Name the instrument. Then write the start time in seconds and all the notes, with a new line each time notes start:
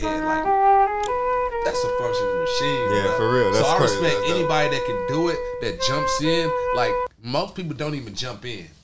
flute
0.02 D#4
0.44 G4
0.86 G#4
1.07 B4
1.50 A#4
1.71 B4
5.78 C5
6.23 B4